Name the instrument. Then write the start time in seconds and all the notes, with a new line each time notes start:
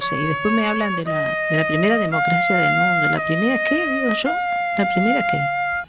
trumpet
0.00 C#5
1.05 D#5
2.11 F5
3.16 D#5
4.25 F5